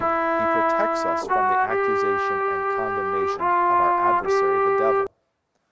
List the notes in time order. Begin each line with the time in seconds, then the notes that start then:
0.00 E4
1.29 F#4
1.69 G4
3.39 F4
4.24 G4